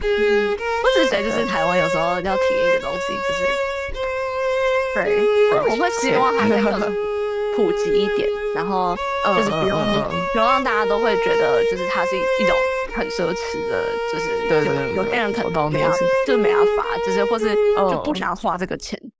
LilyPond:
\new Staff \with { instrumentName = "violin" } { \time 4/4 \tempo 4 = 107 gis'4 ais'8 c''8 cis''2 | c''4 cis''2 c''4~ | c''4 gis'4 ais'2 | gis'1 |
cis''4 dis''4 cis''4 ais'4~ | ais'4 c''2 ais'4~ | ais'1 | c''4 gis'4 ais'4 gis'4 | }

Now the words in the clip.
嗯，我只是觉得就是台湾有时候要体验一个东西，就是对，那我会希望它是再更。普普及一点，然后就是不用不用让大家都会觉得就是它是一一种很奢侈的，就是有对对对对有些人可我能没办懂你意思。就是没办法，就是或是就不嗯。想花这个钱，